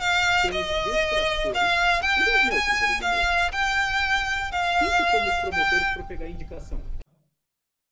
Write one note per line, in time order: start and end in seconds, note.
0.00 0.50 F5
0.52 1.52 D#5
1.54 2.01 F5
2.01 2.50 G5
2.50 3.00 G#5
3.01 3.51 F5
3.51 4.51 G5
4.51 5.51 F5
5.51 6.01 G5